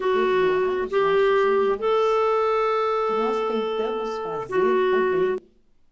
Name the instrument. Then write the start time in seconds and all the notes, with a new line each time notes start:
clarinet
0.00 F#4
0.90 G4
1.78 A4
4.49 F#4